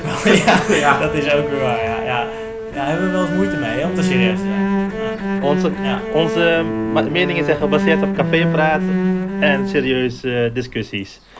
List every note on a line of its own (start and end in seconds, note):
0.00 2.73 A3
2.73 3.82 D4
3.82 4.36 F#3
4.36 4.90 G3
4.91 5.18 A3
5.19 5.42 G3
5.42 5.69 F#3
5.74 5.99 G3
5.99 6.53 A3
6.55 7.09 A2
7.09 7.60 D3
7.60 8.14 G3
8.16 8.71 E3
8.73 9.27 F#3
9.27 9.82 G3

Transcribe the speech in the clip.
ja, ja. dat is ook weer waar. Ja, ja. ja, hebben we wel eens moeite mee hè, om te serieus te zijn. Nou, Onze, ja, onze meningen zijn gebaseerd op cafépraat en serieuze discussies.